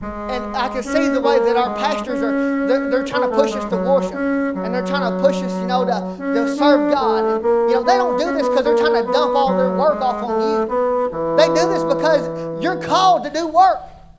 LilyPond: \new Staff \with { instrumentName = "bassoon" } { \time 4/4 \tempo 4 = 146 gis2 cis'4 ais4 | gis4 cis'2~ cis'8 b8 | a8 gis8 fis4 cis'4 fis4~ | fis2. cis'4 |
d'4 a4 ais4 b4 | cis'8 b8 ais4 b4 fis4 | gis4 a4 b4 e4~ | e1 | }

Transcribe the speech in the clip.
and I can see the way that our pastors are, they're, they're, trying to push us to worship. And they're trying to push us, you know, to, to serve God. And, you know, they don't do this because they're trying to dump all their work off on you. They do this because you're called to do work.